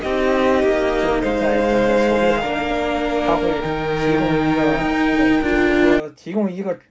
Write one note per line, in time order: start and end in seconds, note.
0.00 0.62 C4
0.00 2.42 D#4
0.00 1.21 G4
0.00 1.20 D#5
0.62 1.23 A#3
1.21 2.43 G#3
1.21 2.40 C5
1.21 3.60 F5
2.40 3.62 A#3
2.40 3.62 D4
2.40 6.00 A#4
3.60 4.80 D#3
3.60 5.42 D#4
3.60 6.00 G5
4.80 5.41 D#4
5.41 6.00 D4
5.41 6.00 F4